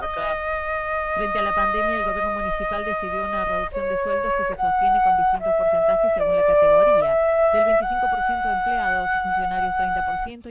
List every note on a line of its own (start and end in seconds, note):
0.00 3.70 D#5
3.72 4.54 C#5
4.56 5.38 F#5
5.39 6.19 E5
6.19 7.01 D5
7.01 7.81 E5
7.81 10.27 F#5